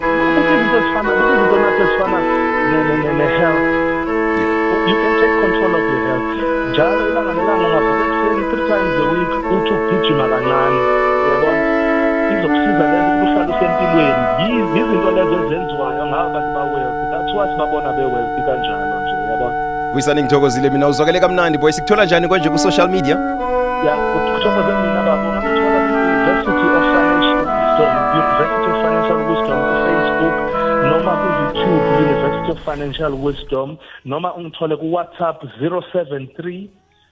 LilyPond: <<
  \new Staff \with { instrumentName = "flute" } { \time 4/4 \tempo 4 = 59 b'1 | cis''2~ cis''16 b'4 cis''8.~ | cis''16 b'4 cis''4 d''4 e''8.~ | e''16 fis''4 e''4 cis''4 fis''8.~ |
fis''1~ | fis''1 | e''2 d''4 e''8 d''8 | cis''4 b'2 a'4 | }
  \new Staff \with { instrumentName = "oboe" } { \time 4/4 gis'4 fis'8 gis'8 a'4 gis'4 | a'2~ a'16 b'4 a'8.~ | a'16 b'4 a'2~ a'8.~ | a'4~ a'16 b'4 a'4.~ a'16~ |
a'1~ | a'2. b'4~ | b'4 a'8 g'8 fis'4 e'4~ | e'4 fis'4 e'8 d'8 cis'4 | }
  \new Staff \with { instrumentName = "clarinet" } { \time 4/4 e'4 fis'4 e'8 dis'8 e'4~ | e'1~ | e'2~ e'16 fis'4 e'8.~ | e'16 d'4 b4 e'4 d'8.~ |
d'1~ | d'1~ | d'4 cis'4 d'4 b4 | a2 gis4 e4 | }
  \new Staff \with { instrumentName = "bassoon" } { \time 4/4 e4 dis4 b,4 e4 | a2~ a16 gis4 a8.~ | a16 gis4 a4 b4 cis'8.~ | cis'16 d'4 gis4 a4 d8.~ |
d1~ | d2 d'8 cis'8 b8 a8 | g4 a4 b4 gis4 | a4 d4 e4 a,4 | }
>>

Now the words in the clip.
ubuka izinto ezifana buka izinto nathi ezifana ne health yeah. You can take control of your health. Njalo ilanga nelanga ungavuka ekuseni three times a week uthi ukugijima kancane. Yabona? Izokusiza lento ukuthi uhlale usempilweni. Yizinto lezo ezenziwayo ngabo bantu ba-wealthy. That's why sibabona be-wealthy kanjalo nje yabona vuyisani ngithokozile mina. Uzwakele kamnandi boy. Sikuthola njani konje ku-social media? Ya kuthokoze mina baba. Ungangithola ku-university of financial wisdom university of financial wisdom ku-facebook noma ku-youtube university of financial wisdom noma ungithole ku-whatsapp 073